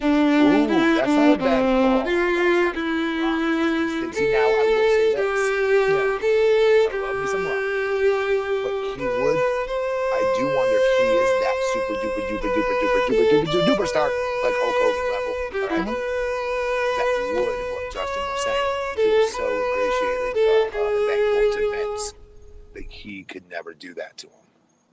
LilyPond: \new Staff \with { instrumentName = "violin" } { \time 4/4 \tempo 4 = 87 d'4 e'8 d'8 c'4 f'4 | e'2 a'4. g'8~ | g'4 a'4 g'2~ | g'4 b'4 c''2~ |
c''2 b'4 a'8 d''8 | b'2~ b'8 g'16 e'16 b'4~ | b'2 cis''4. a'8 | b'4. a'8 gis'2 | }